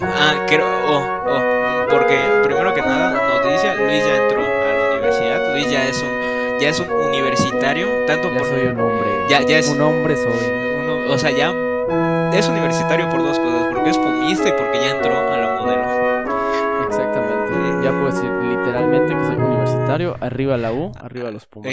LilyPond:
<<
  \new Staff \with { instrumentName = "trumpet" } { \time 4/4 \tempo 4 = 96 cis''2 dis''4 f''4 | fis''4 e''8 dis''4. e''4 | fis''4 dis''2 cis''4 | dis''2 cis''4 dis''4~ |
dis''2. gis''4~ | gis''2 fis''4 e''4~ | e''4 dis''4 cis''4 b'4~ | b'4 ais'4 b'4 gis'4 | }
  \new Staff \with { instrumentName = "horn" } { \time 4/4 ais'2 b'2 | cis''8 dis''8 cis''4 c''4 cis''4~ | cis''4 b'2 cis''4 | b'2 cis''4 b'4~ |
b'1~ | b'2. cis''4~ | cis''4 b'4 gis'2~ | gis'4 fis'2. | }
  \new Staff \with { instrumentName = "trombone" } { \time 4/4 fis'2. gis'4 | fis'8 dis'8 e'8 fis'8 gis'2 | fis'1~ | fis'1~ |
fis'2. e'4~ | e'2 fis'4 gis'4 | fis'2 e'4 dis'4 | cis'2 b8 cis'8 dis'4 | }
  \new Staff \with { instrumentName = "tuba" } { \time 4/4 fis2 b4 ais8 gis8 | ais8 c'8 cis'4 gis4 cis'4 | ais4 b2 ais4 | b2 ais4 b4~ |
b2. e4~ | e4 e'4 dis'4 cis'4 | ais4 b4 cis'4 gis4 | f4 fis4 dis4 b,4 | }
>>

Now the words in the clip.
Ah, creo, oh, oh, porque primero que nada, noticia, Luis ya entró a la universidad. Luis ya es un, ya es un universitario, tanto ya por... soy un hombre. Ya, ya es... Un hombre soy. Uno, o sea, ya es universitario por dos cosas, porque es pumista y porque ya entró a la modelo. Exactamente. Eh. Ya puedo decir literalmente que soy universitario, arriba la U, arriba los Pumas.